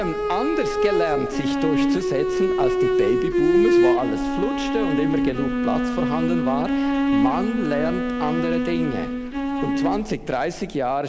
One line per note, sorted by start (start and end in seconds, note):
0.00 1.32 G#4
1.32 1.98 C#4
1.99 3.32 F#4
3.32 3.98 F4
3.99 5.32 C#4
5.33 6.65 B3
6.65 7.31 C#4
7.31 9.31 B3
9.32 9.99 C#4